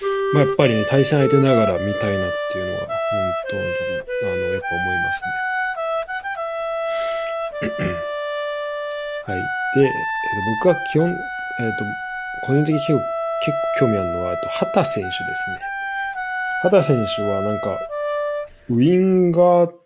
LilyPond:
\new Staff \with { instrumentName = "clarinet" } { \time 4/4 \tempo 4 = 104 g'4 d''4 a'8 e''8 d''4~ | d''4 e''4 c''4 b'4 | g''4 fis''4 e''8 fis''16 g''16 e''4~ | e''4 d''2. |
fis''4 a''4. g''8 fis''4~ | fis''2 e''2~ | e''2 fis''4 g''4 | fis''4 e''2 d''4 | }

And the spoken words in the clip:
まあ、やっぱりね、対戦相手ながら見たいなっていうのが、本当のとこ、あの、やっぱ思いますね。はい。で、えー、と僕は基本、えっ、ー、と、個人的に結構結構興味あるのは、あと、畑選手ですね。畑選手はなんか、ウィンガー